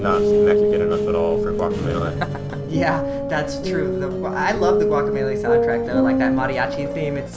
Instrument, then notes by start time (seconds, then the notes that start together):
tuba
0.00 G#3
1.80 C#3
2.74 C#4
3.62 F#3
4.55 G#3
5.45 A#3
5.92 C4
6.37 C#4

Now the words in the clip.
not Mexican enough at all for guacamole. Yeah, that's true. The I love the guacamole soundtrack though, like that mariachi theme. It's